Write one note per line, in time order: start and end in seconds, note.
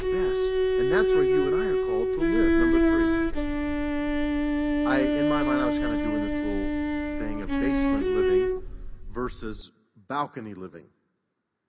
0.00 2.19 F#4
2.19 3.30 E4
3.34 7.47 D4
7.47 8.01 C#4
8.01 8.57 F#4